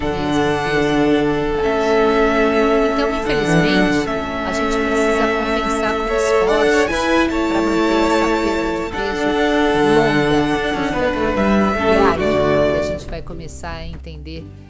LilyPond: <<
  \new Staff \with { instrumentName = "violin" } { \time 4/4 \tempo 4 = 148 fis''1 | e''1 | fis''2 e''2~ | e''1 |
fis''4 gis''4 a''2~ | a''2 fis''2~ | fis''1 | e''2 d''2 | }
  \new Staff \with { instrumentName = "violin" } { \time 4/4 a'1~ | a'1~ | a'1~ | a'2. cis''4 |
d''8 cis''8 b'4 cis''2~ | cis''2 a'2~ | a'2. b'4~ | b'4 a'8 g'8 fis'2 | }
  \new Staff \with { instrumentName = "viola" } { \time 4/4 d'1 | cis'1 | d'2 cis'2~ | cis'2. a'4~ |
a'4 e'2.~ | e'2 d'2~ | d'1~ | d'4 cis'4 a2 | }
  \new Staff \with { instrumentName = "cello" } { \time 4/4 d1 | a1 | d8 e8 fis8 d8 a2~ | a1 |
d'4 e'4 a2~ | a2 d'2 | d2 d'8 cis'8 b8 a8 | g4 a4 d2 | }
>>